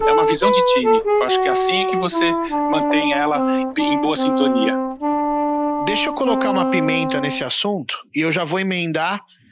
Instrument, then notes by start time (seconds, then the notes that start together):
saxophone
0.00 A4
0.40 B4
0.81 A4
1.04 G#4
1.23 F#4
2.09 E4
2.48 D4
3.31 C4
3.74 D4
4.14 C4
4.96 D4
6.20 C4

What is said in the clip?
é uma visão de time. Eu acho que é assim é que você mantém ela em boa sintonia. Deixa eu colocar uma pimenta nesse assunto e eu já vou emendar